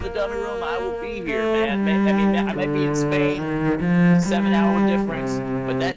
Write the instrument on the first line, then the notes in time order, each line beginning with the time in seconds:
cello
0.00 A#3
1.27 A3
1.68 G3
2.54 D3
3.37 D#3
3.80 F3
4.24 G3
5.08 C3